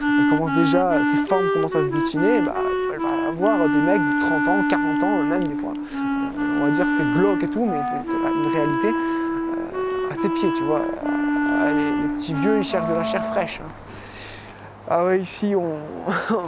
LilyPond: \new Staff \with { instrumentName = "clarinet" } { \time 4/4 \tempo 4 = 142 d'4 cis'4 d'4 g'4 | fis'8 e'8 d'4 fis'4 e'4 | d'1~ | d'2 cis'4 d'4~ |
d'2 b4 e'4~ | e'2. fis'4 | e'2 d'2~ | d'4 cis'4 a2 | }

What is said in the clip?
elle commence déjà, ses formes commencent à se dessiner, bah, elle va avoir des mecs de 30 ans, 40 ans même des fois. on va dire c'est glauque et tout mais c'est une réalité à ses pieds tu vois. Les, petits vieux ils cherchent de la chair fraîche. Hein. Ah ouais, ici, on...